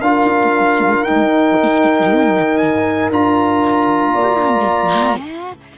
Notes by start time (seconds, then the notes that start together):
0.00 D4 F4 A#4 F5
1.03 D#4 G5
2.57 G#5
3.10 D4 F4 A#5
4.13 A#3 D5